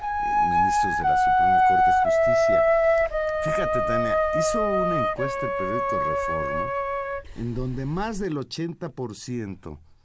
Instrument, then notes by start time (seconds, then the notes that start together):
flute
0.00 G#5
1.02 F#5
2.04 E5
3.09 D#5
5.17 C#5